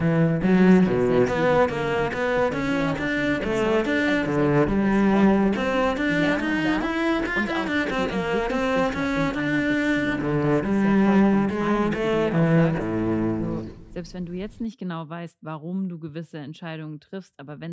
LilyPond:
\new Staff \with { instrumentName = "cello" } { \time 4/4 \tempo 4 = 141 e4 fis4 b,4 b4 | ais4 b4 cis'4 d'4 | a4 d'4 d4 g4~ | g4 c'4 d'4 dis'4 |
e'4 f'8 e'8 d'8 c'8 ais4 | c'4 cis'4 d'2 | d4 g2 gis4 | a4 e4 a,2 | }